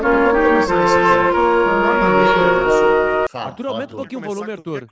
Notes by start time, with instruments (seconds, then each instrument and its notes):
0.00 bassoon A#3, clarinet C#4, oboe F4, flute C#5
0.31 clarinet D#4, oboe G4
0.67 bassoon F3, clarinet F4, oboe A4, flute C5
1.33 bassoon A#3, oboe A#4, flute C#5
1.64 bassoon G#3
2.00 bassoon F#3, clarinet F#4
2.34 bassoon F3
2.64 bassoon D#3, flute D#5